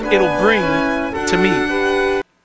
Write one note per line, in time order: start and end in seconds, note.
0.00 0.57 B3
0.00 0.56 D4
0.00 1.12 B4
0.00 1.14 G#5
0.57 1.12 C#4
0.57 1.14 E4
1.12 2.22 D4
1.12 1.69 F#4
1.12 1.67 A4
1.12 2.22 F#5
1.69 2.22 G4
1.69 2.22 B4